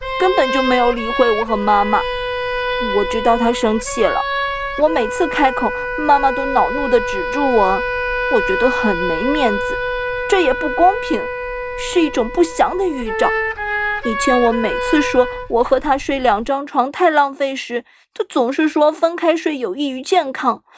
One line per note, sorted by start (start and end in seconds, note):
0.01 0.97 C5
0.97 1.45 C#5
1.47 3.85 B4
3.85 4.81 C#5
4.86 13.06 B4
13.06 13.54 A4
13.56 14.02 G#4
14.02 14.50 C#5
14.50 15.47 B4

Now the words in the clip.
根本就没有理会我和妈妈。我知道他生气了。我每次开口，妈妈都恼怒的止住我。我觉得很没面子，这也不公平。是一种不祥的预兆。以前我每次说我和他睡两张床太浪费时，他总是说分开睡有益于健康。